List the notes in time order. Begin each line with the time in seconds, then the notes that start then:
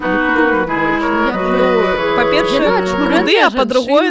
0.00 B3 D#4 F#4 B4
0.33 A#3
0.66 G#3 E4 G#4
1.00 A#4 C#5
1.30 F#3 F#4 B4 D#5
1.96 E3 G#4 C#5
2.62 F#3 F#4 A#4
2.98 E4